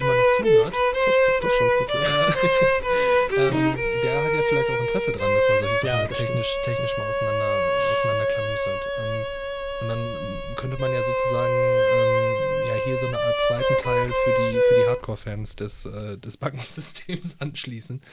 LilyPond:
\new Staff \with { instrumentName = "violin" } { \time 4/4 \tempo 4 = 128 b'4 a'8 b'8 c''4 b'4 | d''4 c''4 b'4 g'8 dis'8 | ais'2. c''4 | cis''8 dis''8 cis''2.~ |
cis''1~ | cis''2. c''4~ | c''1 | d''4 c''8 b'8 c''4 b'4 | }